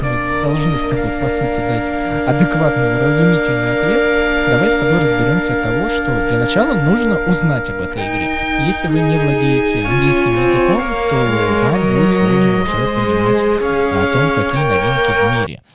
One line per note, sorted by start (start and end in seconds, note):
0.00 7.97 A#3
0.00 7.97 D4
0.00 8.90 A#4
0.00 0.47 D5
0.47 0.94 D#5
0.95 7.96 F5
7.96 9.85 D#4
7.96 9.84 D#4
7.96 8.89 G5
8.90 9.83 G#4
8.90 10.78 G#5
9.83 10.31 C#4
9.83 10.79 F4
9.83 12.65 C#5
10.36 10.79 C4
10.78 11.26 A#3
10.78 12.66 A#4
10.78 11.71 F5
11.26 11.71 G#3
11.71 12.65 F#3
11.71 13.61 D#5
12.66 13.60 G#3
12.66 14.54 G#4
12.66 13.60 C5
13.60 14.53 C#4
13.60 15.47 C#5
13.60 14.54 F5
14.54 15.47 A#3
14.54 15.47 A#4
14.54 15.47 G5